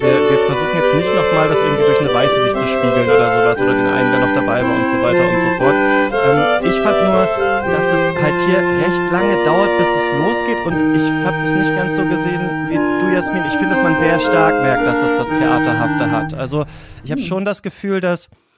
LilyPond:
<<
  \new Staff \with { instrumentName = "clarinet" } { \time 4/4 \tempo 4 = 118 d''1~ | d''4 e''4 f''4 g''4~ | g''2 a''4 g''4 | f''4 e''4. f''8 g''4 |
a''2 ais''2~ | ais''4 g''2.~ | g''4 gis''4 g''2 | f''2 g''2 | }
  \new Staff \with { instrumentName = "violin" } { \time 4/4 a'4 b'4 c''4 b'8 c''8 | d''4 c''2 b'4~ | b'4 c''2 b'4 | c''8 d''8 e''8 d''8 c''2~ |
c''2 d''2~ | d''4 ais'2.~ | ais'2. c''4~ | c''4 ais'2. | }
  \new Staff \with { instrumentName = "clarinet" } { \time 4/4 fis'4. g'8 a'2 | g'2 a'4 d'4~ | d'4 e'4 f'8 e'8 d'4 | a'4 g'4 a'4 g'4 |
f'1~ | f'4 dis'2.~ | dis'4 f'4 dis'2~ | dis'4 d'4 dis'4 d'4 | }
  \new Staff \with { instrumentName = "tuba" } { \time 4/4 d'8 cis'8 b4 fis4 g8 a8 | b8 g8 c'8 b8 a4 g4~ | g4 c'4 f4 g4 | a8 b8 c'8 b8 a8 g8 f8 e8 |
f2 ais2~ | ais4 dis2.~ | dis4 d'4 dis'8 d'8 c'8 ais8 | gis4 ais4 dis2 | }
>>